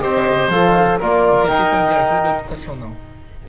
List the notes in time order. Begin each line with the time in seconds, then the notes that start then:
0.00 C4 G4 C5 D#5
0.48 F3 A4 F5
0.99 A#3 F4 A#4 D5
1.46 D#4 G5